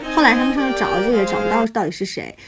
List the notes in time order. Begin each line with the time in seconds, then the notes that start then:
0.00 C4 D#4 D#5 G#5
0.55 A#3 G4 D5 G5
1.12 G#3 G#4 C5 F5